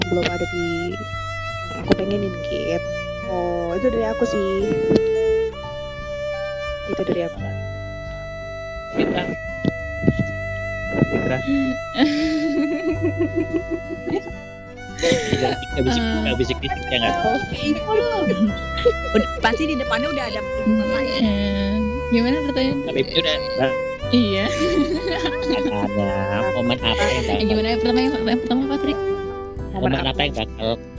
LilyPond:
\new Staff \with { instrumentName = "violin" } { \time 4/4 \tempo 4 = 65 f''4 e''4 d''2 | cis''4 a'4 d''2 | e''1~ | e''1 |
fis''2 g''4 d''4 | e''4 d''4 c''4 b'4~ | b'4 c''4 d''4 b'4 | c''4 b'8 a'4. g'4 | }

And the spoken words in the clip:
belum ada di yang aku pengenin gitu oh itu dari aku sih itu dari aku Fitra. Fitra. Gak bisik, Eh. bisik ya nggak? Udah, pasti di depannya udah ada perhitungan lain. Eh, Gimana pertanyaan? Tapi udah Iya. pertanyaannya momen apa yang Eh, bakal gimana yang pertama yang, yang pertama apa tadi? momen apa yang bakal